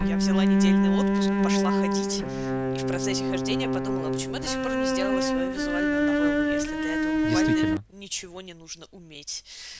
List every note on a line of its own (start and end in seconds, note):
0.00 2.21 G3
2.22 4.44 C3
4.45 5.56 C4
5.56 6.66 D4
6.66 7.77 D#4